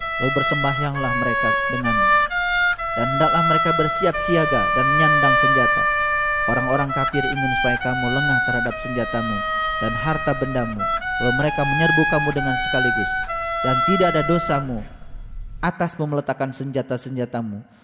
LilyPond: \new Staff \with { instrumentName = "oboe" } { \time 4/4 \tempo 4 = 131 e''2 cis''2 | d''4 f''4 e''2~ | e''4 d''2.~ | d''2. e''8 fis''8 |
g''4 fis''2 dis''4~ | dis''2.~ dis''8 e''8 | fis''4 gis''2 fis''4~ | fis''4 e''2. | }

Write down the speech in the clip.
Lalu bersembahyanglah mereka dengan dan hendaklah mereka bersiap siaga dan menyandang senjata. Orang-orang kafir ingin supaya kamu lengah terhadap senjatamu dan harta bendamu Lalu mereka menyerbu kamu dengan sekaligus dan tidak ada dosamu atas meletakkan senjata-senjatamu.